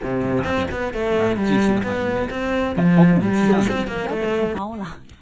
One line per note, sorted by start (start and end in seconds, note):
0.03 0.44 C3
0.44 0.66 C4
0.71 0.93 B3
0.93 1.36 A3
1.36 1.82 G3
1.83 2.29 B3
2.29 2.75 C4
2.76 3.20 F3
3.20 3.66 G3
3.68 3.87 C4
3.87 4.09 A#3
4.09 4.55 A3